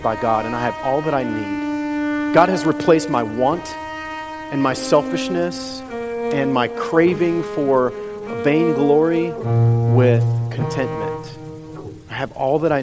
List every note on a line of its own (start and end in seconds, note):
0.00 1.18 D#4
1.18 3.53 D4
3.53 4.71 D#4
4.72 5.88 C4
5.88 7.06 A#3
7.09 8.27 G#3
8.27 9.42 A#3
9.42 10.59 A#2
10.59 11.76 D#3